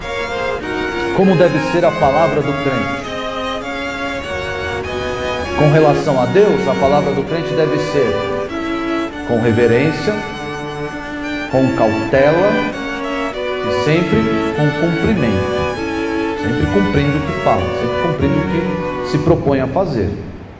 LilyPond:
<<
  \new Staff \with { instrumentName = "violin" } { \time 4/4 \tempo 4 = 99 f''4 fis''4 gis''4 fis''4 | f''4 dis''4 f''4 fis''4 | gis''2 fis''2 | d''2 e''4 fis''4~ |
fis''2~ fis''8 g''8 a''4 | g''4 fis''8 e''8 d''4 e''4 | fis''4 gis''2 fis''4~ | fis''8 e''8 d''4 cis''8 b'4. | }
  \new Staff \with { instrumentName = "violin" } { \time 4/4 cis''8 c''8 ais'4 gis'8 ais'8 c''4 | cis''4 dis''4 cis''2 | dis''4 cis''8 gis'8 ais'2 | b'2 a'2~ |
a'1 | b'4 cis''4 b'4 a'4~ | a'4 d''4 a'4. b'8 | cis''4. b'8 ais'4 fis'4 | }
  \new Staff \with { instrumentName = "viola" } { \time 4/4 ais'8 gis'8 fis'8 f'8 dis'4 gis'4~ | gis'2. fis'4~ | fis'4 f'4 cis'2 | fis'4 g'4 e'4 d'4~ |
d'2. e'4 | d'4 cis'4 fis'4 e'4 | d'8 e'8 fis'4 e'4 d'4 | cis'8 fis'4. e'8 d'4. | }
  \new Staff \with { instrumentName = "cello" } { \time 4/4 ais4 dis'8 cis'8 c'4 gis4 | cis'4 c'4 cis'4 ais4 | b4 cis'4 fis2 | b2 cis'4 d'4~ |
d'4 d4 d'4 cis'4 | b4 ais4 b4 cis'4 | d'8 cis'8 b4 cis'4 d'4 | ais4 b4 fis4 b,4 | }
>>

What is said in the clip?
Como deve ser a palavra do crente? Com relação a Deus, a palavra do crente deve ser com reverência, com cautela e sempre com cumprimento. Sempre cumprindo o que fala, sempre cumprindo o que se propõe a fazer.